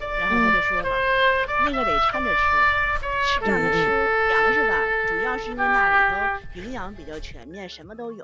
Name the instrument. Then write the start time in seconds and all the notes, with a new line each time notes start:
oboe
0.00 D5
0.83 C5
1.47 D5
1.72 E5
2.13 D5
3.02 C#5
3.40 A4
5.57 G4